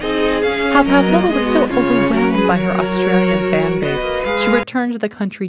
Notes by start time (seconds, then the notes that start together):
0.00 C4 D#4 G#4 D#5
0.42 C#4 F5
0.85 F#3 A#4 D#5
1.06 B3
1.19 A#3
1.26 G#3 B3 G#4
1.45 F#4
1.69 C#3 C#4 F4 C#5
2.12 F#3 F#4 A#4
2.31 G#4 B4
2.54 F#4 A#4 C#5
3.82 B3 B4 D#5
4.00 A#3
4.24 G#3 G#4 F5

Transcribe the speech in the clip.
How Pavlova was so overwhelmed by her Australian fan base, she returned to the country